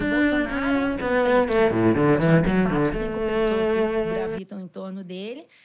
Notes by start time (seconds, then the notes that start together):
0.00 D4
0.49 C#4
1.00 B3
1.48 A3
1.70 A2
1.95 D3
2.19 E3
2.46 F#3
2.70 D3
2.92 A3